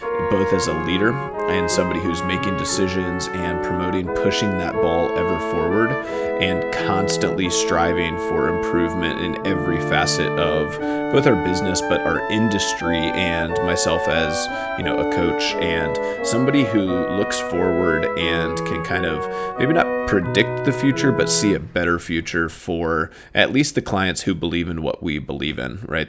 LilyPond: <<
  \new Staff \with { instrumentName = "trumpet" } { \time 4/4 \tempo 4 = 89 cis''2 c''4 cis''4 | a'2 b'4 cis''4~ | cis''8 d''8 e''2 cis''4~ | cis''2 d''2 |
fis''4. g''8 a''4 g''4 | a''4 g''4 fis''4 e''4~ | e''4 dis''4 e''4 cis''4~ | cis''4 dis''4 b'2 | }
  \new Staff \with { instrumentName = "horn" } { \time 4/4 ais'4 gis'2. | fis'2 e'2~ | e'2 gis'4 e'4~ | e'2 f'4 a'4~ |
a'2. d''4 | cis''4 d''8 e''8 a'4 b'4 | cis''4 b'2. | ais'4 b'4 fis'4 gis'4 | }
  \new Staff \with { instrumentName = "trombone" } { \time 4/4 f'2 dis'4 cis'4~ | cis'4 d'4 b4 a4~ | a4 b2 a4~ | a1 |
d'2 e'4 d'4 | fis'4. e'8 d'2 | cis'4 fis'4 e'4 gis'4 | fis'2 dis'4 e'4 | }
  \new Staff \with { instrumentName = "tuba" } { \time 4/4 ais4 f8 fis8 gis8 fis8 f8 cis8 | fis2 gis4 a4~ | a4 gis4 e4 a4~ | a2 d2 |
d'2 cis'4 b4 | a4 b8 cis'8 d'4 gis4 | ais4 b4 gis4 e4 | fis4 b4 b,4 e4 | }
>>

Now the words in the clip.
both as a leader and somebody who's making decisions and promoting pushing that ball ever forward and constantly striving for improvement in every facet of both our business but our industry and myself as you know a coach and somebody who looks forward and can kind of maybe not predict the future but see a better future for at least the clients who believe in what we believe in right?